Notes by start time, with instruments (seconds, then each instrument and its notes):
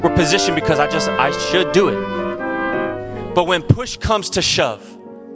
0.00 bassoon D4, clarinet F4, oboe A4, flute F5
0.27 clarinet G4, oboe B4
0.59 bassoon A3, clarinet A4, oboe C5, flute E5
0.89 bassoon G3
1.19 bassoon F3, flute D5
1.48 bassoon D3
1.76 bassoon G3, clarinet G4, oboe B4
2.10 clarinet F4
2.35 bassoon C3, clarinet E4, oboe G4, flute C5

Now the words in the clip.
We're positioned because I just, I should do it. But when push comes to shove,